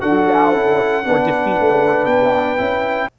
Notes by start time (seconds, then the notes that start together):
0.00 D4 F#4 A4 F#5
0.52 C#4 E4
1.04 B3 D4 B4
1.59 A3
2.05 B3 G5
2.57 C#4 E4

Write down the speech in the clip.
root out or, or defeat the work of God.